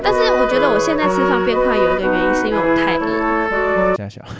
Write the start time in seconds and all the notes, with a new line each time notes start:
0.00 B3 F#4 B4 D#5
0.48 E3 G#4 C#5
0.99 F#3 F#4 A#4
1.49 B3 B4 D#5
2.00 B2 D#4 F#4 B4
2.48 E3 E4 G#4
2.98 A3 A4 C#5
3.49 G#3 F#4 D5
3.74 F#3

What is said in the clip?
但是我觉得我现在吃饭变快有一个原因是因为我太饿了，加小